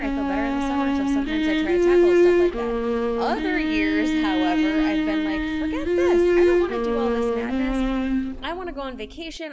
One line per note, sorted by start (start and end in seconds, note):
0.00 1.25 C#4
1.26 1.67 D#4
1.67 2.50 F4
2.53 3.36 A#3
3.36 5.85 D#4
5.85 6.68 F4
6.69 7.48 A#3
7.48 8.31 C4